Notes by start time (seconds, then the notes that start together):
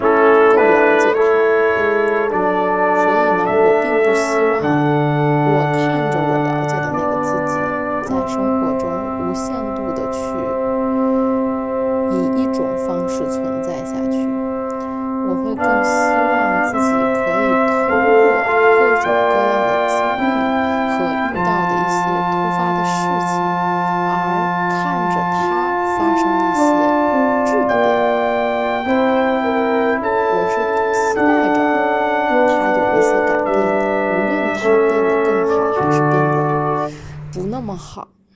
0.00 A3 C#4 E4 A4
0.56 D4 B4
1.14 E4 A4 C#5
1.75 G#3
2.30 F#3 D4 D5
3.45 A3 E5
4.03 C#4
4.59 D3 D4 F#5
6.90 B3 G4 D5
8.07 C4 E5
15.56 B3 D4 F5
16.72 C4 E5
17.88 A3 A4 F5
18.47 F4
19.03 A#3 D5 G5
20.18 C4 E4 C5
21.34 F3 F4 A5
25.38 F4
25.97 E4
26.53 D4 D5
27.11 C4
27.68 A#3 G5
28.85 C4 E4 C5
29.43 A#4
29.99 C#4 A4 A5
31.13 D4 F#5
31.71 C#4
32.29 B3 B4
32.90 A3
33.45 G3 E5
34.61 A3 C#4 A4
35.48 D5
35.75 D3 F#4